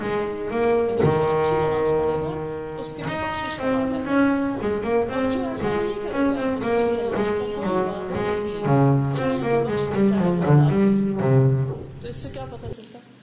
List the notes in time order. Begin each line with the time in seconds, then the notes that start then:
0.00 G#3
0.50 A#3
1.03 D#3
3.07 D#4
3.58 C4
4.05 C#4
4.61 G#3
4.83 A#3
5.08 C4
5.61 G#3
6.12 C#4
6.35 C4
6.61 A#3
7.15 G#3
7.62 F#3
8.14 G#3
8.65 C#3
9.17 C4
9.41 A#3
9.67 G#3
9.94 G3
10.18 F3
10.45 D3
10.69 G3
11.20 C3